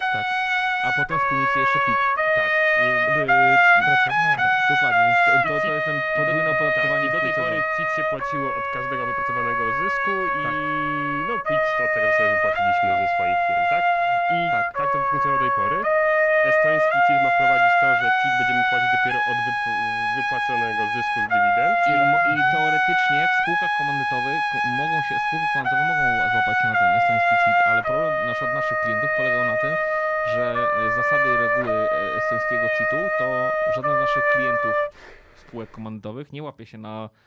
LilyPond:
\new Staff \with { instrumentName = "trumpet" } { \time 4/4 \tempo 4 = 55 fis''4 cis''4 dis''4 f''8 fis''16 gis''16 | fis''8 f''8 dis''2~ dis''8 cis''8~ | cis''2~ cis''8 dis''4 f''8~ | f''4. cis''4 dis''4 f''8~ |
f''8 fis''4 gis''2 f''8~ | f''8 fis''4 gis''2 fis''8~ | fis''8 f''4 dis''2~ dis''8 | d''4 dis''2 d''4 | }